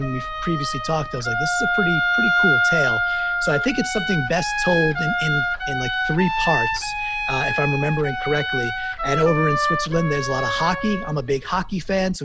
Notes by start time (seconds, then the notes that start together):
0.00 D#5
1.24 F5
3.67 F#5
4.35 G#5
4.95 F5
5.60 F#5
6.17 A5
6.81 G#5
8.03 F#5
8.98 E5
9.25 D5
9.91 C#5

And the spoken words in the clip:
when we previously talked, I was like, this is a pretty, pretty cool tale. So I think it's something best told in, in, in like three parts, uh, if I'm remembering correctly. And over in Switzerland, there's a lot of hockey. I'm a big hockey fan. So